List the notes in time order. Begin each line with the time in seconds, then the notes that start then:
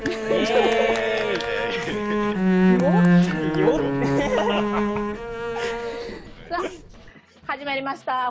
0.00 A3
0.93 A#3
1.91 G#3
2.34 F#3
2.80 F3
3.30 D#3
3.76 C#3
4.22 G#3
5.14 A#3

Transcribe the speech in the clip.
イェーよイよっ。さあ始まりました。